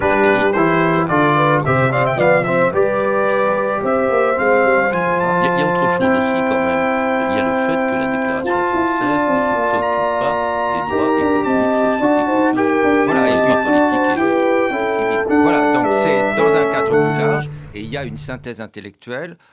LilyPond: <<
  \new Staff \with { instrumentName = "trumpet" } { \time 4/4 \tempo 4 = 110 b'4 c''4 d''4 e''8 f''16 g''16 | f''8 e''8 d''2 e''4 | f''4 gis''8 a''4. g''4~ | g''2.~ g''8 a''8~ |
a''2 ais''2~ | ais''4 a''2 g''4 | a''2 g''2 | fis''4 e''2 fis''4 | }
  \new Staff \with { instrumentName = "horn" } { \time 4/4 g'2 a'8 b'8 c''8 d''16 e''16 | d''8 c''8 b'2 c''4~ | c''1~ | c''1~ |
c''8 d''2.~ d''8 | ais'4 dis''4 d''8 c''8 ais'4 | dis''4 d''8 c''8 b'4 a'4~ | a'4 b'4 a'2 | }
  \new Staff \with { instrumentName = "trombone" } { \time 4/4 d'4 e'4 f'4 g'8 c'8 | b8 c'8 g'2. | c'4 f'2 e'4~ | e'2.~ e'8 f'8~ |
f'1 | g'2 fis'4 g'4~ | g'4 fis'4 g'4 e'4 | d'2 cis'4 a4 | }
  \new Staff \with { instrumentName = "tuba" } { \time 4/4 g4 e4 d4 c4 | f4 g2 c'8 ais8 | gis8 g8 f2 c'4~ | c'2.~ c'8 f'8 |
e'8 d'8 c'8 ais2~ ais8 | dis'8 d'8 c'4 d'8 dis'4 d'8 | c'4 d'4 e'4 cis'4 | d'4 g4 a4 d4 | }
>>